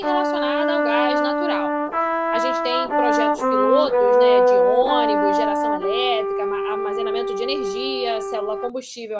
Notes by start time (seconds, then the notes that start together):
0.02 D4
1.92 E4
2.89 D4
3.40 C4
3.88 B3
4.87 D4
5.80 G4